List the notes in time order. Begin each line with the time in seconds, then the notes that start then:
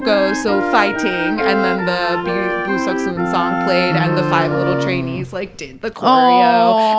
0.00 C4 D#4 C5 G#5
0.46 D4 F4 A#4 F5
0.92 D#4 G5
1.36 A3 C4 C5 F5
1.77 F3 F4 A#4 A5
2.01 A4
2.23 A#3 D5 G5
2.67 C4 E4 C5
2.90 G4
3.13 F3 C4 A4 F5
4.01 F4 C5
4.47 A#3 A#4 D5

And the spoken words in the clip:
go, so fighting. And then the B- Busoksun song played, and the five little trainees like did the choreo,